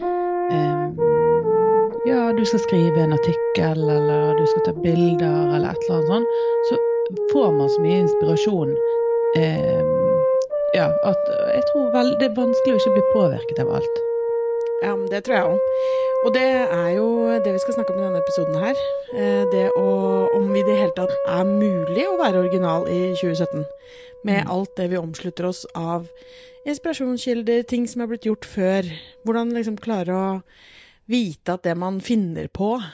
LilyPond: \new Staff \with { instrumentName = "horn" } { \time 4/4 \tempo 4 = 63 f'4 ais'8 a'8 ais'2 | a'4 f'4 ais'4. gis'8~ | gis'4 ais'4 c''4 d''4~ | d''4 c''4 ais'2 |
c''2 cis''2 | b'4 ais'8 c''8 cis''2~ | cis''4 b'2.~ | b'1 | }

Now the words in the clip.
um, ja, du skal skrive en artikkel, eller du skal ta bilder, eller et eller annet sånt, så får man så mye inspirasjon um, ja, at jeg tror vel det er vanskelig å ikke bli påvirket av alt. Ja, det tror jeg òg. Og det er jo det vi skal snakke om i denne episoden her. Eh, det å, om vi i det hele tatt er mulig å være original i 2017. Med mm. alt det vi omslutter oss av inspirasjonskilder, ting som er blitt gjort før. Hvordan liksom klare å vite at det man finner på,